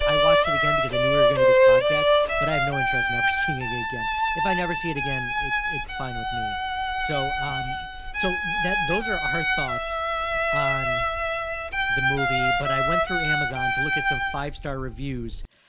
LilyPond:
\new Staff \with { instrumentName = "violin" } { \time 4/4 \tempo 4 = 133 d''4 e''4 d''4 c''4 | d''4 e''8 f''8 g''2 | a''2. gis''4~ | gis''4 fis''2.~ |
fis''2 gis''2 | fis''4. e''2~ e''8~ | e''2 g''4 f''4 | e''4 fis''4 g''2 | }